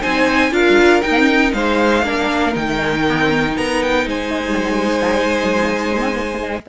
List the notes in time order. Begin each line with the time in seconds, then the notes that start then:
0.00 C4 D#4 C5 G#5
0.50 D4 F4 A#4 F5
1.01 D#4 G5
1.52 G#3 C5 F5
2.02 A#3 D4 A#4
2.53 D#3 D#4 G5
3.57 B3 A#5
3.82 G5
4.05 G#3 C5 G#5